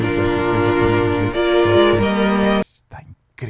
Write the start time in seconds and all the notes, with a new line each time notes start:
0.00 A#2 D4 F4 A#4
1.33 A#3 F4 A#4 D5
1.63 G#3
1.98 G3 A#3 D#5